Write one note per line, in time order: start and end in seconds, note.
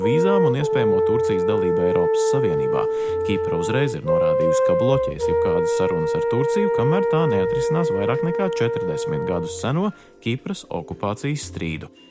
0.00 0.58 A#4
0.59 4.04 A4
4.04 5.19 C5
5.19 9.80 A#4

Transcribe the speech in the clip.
vīzām un iespējamo Turcijas dalību Eiropas Savienībā. Kipra uzreiz ir norādījusi, ka bloķēs jebkādas sarunas ar Turciju, kamēr tā neatrisinās vairāk nekā 40 gadus seno Kipras okupācijas strīdu.